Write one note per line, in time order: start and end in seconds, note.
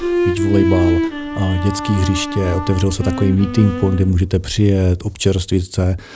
0.00 0.36 F4
0.36 1.10 E4
1.10 2.98 D4
2.98 3.35 C4
3.38 4.13 B3